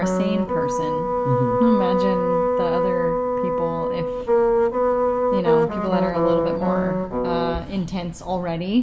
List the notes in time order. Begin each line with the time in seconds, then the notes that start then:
0.00 F#3
0.46 B3
4.26 A#3
4.70 B3
5.44 A#3
5.68 G#3
5.89 F#3
6.12 E3
6.59 F#3
7.09 B2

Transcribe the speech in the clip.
a sane person. hmm Imagine the other people if, you know, people that are a little bit more uh, intense already